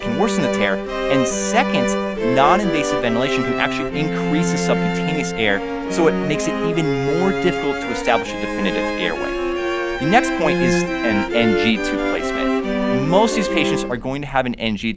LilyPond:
<<
  \new Staff \with { instrumentName = "violin" } { \time 4/4 \tempo 4 = 138 d''2 dis''4 d''4~ | d''4 c''4 d''4 e''4~ | e''4 f''2.~ | f''4. dis''2 f''8~ |
f''2~ f''8 g''8 gis''4~ | gis''2 g''2 | gis''4 g''4 f''4 g''8 f''8 | e''4 d''4 c''2 | }
  \new Staff \with { instrumentName = "violin" } { \time 4/4 b'2 c''4 b'4~ | b'4 a'4 g'2~ | g'4 a'2.~ | a'8 ais'2 gis'4.~ |
gis'2 ais'4 c''4~ | c''4 cis''2 c''4~ | c''4. ais'8 a'4 g'4~ | g'2~ g'8 fis'8 g'4 | }
  \new Staff \with { instrumentName = "viola" } { \time 4/4 g'1~ | g'4 e'8 f'8 e'8 d'8 c'4~ | c'1~ | c'8 cis'2 c'4 cis'8~ |
cis'2. dis'4~ | dis'4 f'2 e'4 | f'4 e'4 f'4 d'4 | c'4 b4 c'8 d'8 e'4 | }
  \new Staff \with { instrumentName = "cello" } { \time 4/4 g2 c'4 g4~ | g4 a4 b4 c'4 | c4 f2.~ | f8 ais4 fis4 gis4 cis8~ |
cis4. cis'8 b8 ais8 gis4~ | gis4 cis'8 c'8 ais4 c'4 | f4 c'4 d'4 b4 | c'4 g4 a4 g4 | }
>>